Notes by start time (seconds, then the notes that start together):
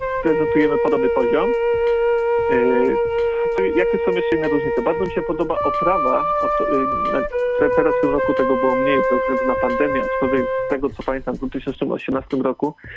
0.00 C5
0.22 A#4
5.53 D5
7.30 B4
8.17 C5